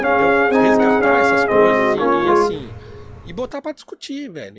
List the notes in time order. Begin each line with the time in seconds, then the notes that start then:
0.00 C#4 G#4 F5
0.49 C4 D#4 G#5
0.78 F#5
0.99 C#4 F5
1.47 G#3 C4 D#5
1.75 F#4
1.98 A#3 C#4 F4 C#5
2.25 G#3 F4